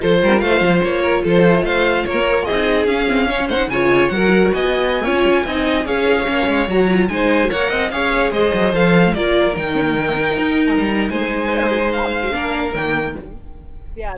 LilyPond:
<<
  \new Staff \with { instrumentName = "violin" } { \time 4/4 \tempo 4 = 146 c''4 f''4 cis''4 c''4 | f''4 cis''4 dis''4 f''4~ | f''8 fis''8 gis''4 fis''4 gis''4~ | gis''2~ gis''16 f''4.~ f''16~ |
f''16 ais''4 gis''4 fis''4 f''8.~ | f''16 dis''4 f''4 d''4 g''8.~ | g''2 ais''4 gis''4~ | gis''4 f''2 g''4 | }
  \new Staff \with { instrumentName = "violin" } { \time 4/4 a'8 ais'8 c''4. ais'8 a'4 | c''4 ais'4 gis'2 | cis''8 c''8 cis''4 ais'4 dis''4~ | dis''16 cis''4 dis''4 cis''4.~ cis''16~ |
cis''4~ cis''16 c''4 cis''8 dis''8 cis''8.~ | cis''16 c''2 ais'4.~ ais'16~ | ais'2. c''4~ | c''2 ais'2 | }
  \new Staff \with { instrumentName = "viola" } { \time 4/4 f'1~ | f'2 dis'4 cis'8 c'8 | cis'8 dis'8 f'4 fis'2~ | fis'16 f'4 dis'4 gis'4 cis'8.~ |
cis'16 fis'8 f'8 dis'4 ais'4 gis'8.~ | gis'4~ gis'16 a'4 f'4 dis'8.~ | dis'1~ | dis'2 d'4 ais4 | }
  \new Staff \with { instrumentName = "cello" } { \time 4/4 f8 g8 a8 f8 ais4 f4 | a4 ais4 c'4 cis'4~ | cis'4 cis4 fis4 b4~ | b16 cis'4 c'4 cis'4 ais8 gis16~ |
gis16 fis4 gis4 ais8 c'8 cis'8.~ | cis'16 gis8 fis8 f4 ais4 dis8.~ | dis4~ dis16 dis'4 g8. gis4~ | gis2 ais4 dis4 | }
>>